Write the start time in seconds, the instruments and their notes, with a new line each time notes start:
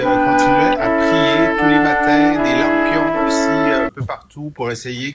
0.00 bassoon B3, clarinet D4, oboe B4, flute G5
0.75 bassoon C#4, clarinet E4, oboe A4, flute E5
1.56 bassoon D4, clarinet D4, flute F#5
2.33 clarinet E4, oboe G#4, flute E5
3.13 bassoon C#4, oboe A4